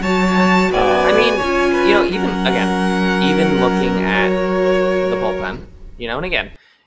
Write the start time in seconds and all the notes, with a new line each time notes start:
0.00 F#3 F#4 C#5 A5
0.70 B3 D5 G#5
1.36 C#5
1.42 C#4 F4
1.71 B4
2.08 F#3 C#4 A#4 F#5
4.13 F#4 C#5